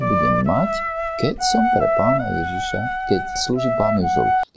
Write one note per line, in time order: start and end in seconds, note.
0.00 0.44 D5
0.44 1.33 E5
1.38 1.80 F#5
1.80 2.19 E5
2.19 3.52 F#5
3.55 3.99 E5
4.00 4.43 F#5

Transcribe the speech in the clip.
budem mať, keď som pre pána Ježiša, keď slúžim pánu Ježišovi,